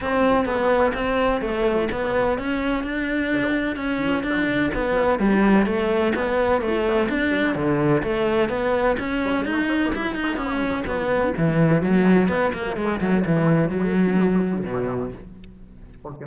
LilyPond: \new Staff \with { instrumentName = "cello" } { \time 4/4 \tempo 4 = 127 c'4 b4 c'4 a4 | b4 cis'4 d'2 | cis'4 d'4 b4 g4 | a4 b4 a4 d'4 |
d4 a4 b4 cis'4 | dis'4 e'8 dis'8 cis'4 b4 | e4 fis4 b8 ais8 gis8 fis8 | e4 fis2 b,4 | }